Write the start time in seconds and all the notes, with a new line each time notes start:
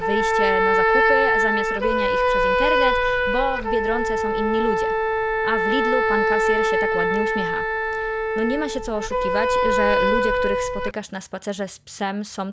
0.00 A4
1.80 B4
3.64 A4
9.10 B4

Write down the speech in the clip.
wyjście na zakupy zamiast robienia ich przez internet, bo w Biedronce są inni ludzie. A w Lidlu pan kasjer się tak ładnie uśmiecha. No nie ma się co oszukiwać, że ludzie, których spotykasz na spacerze z psem, są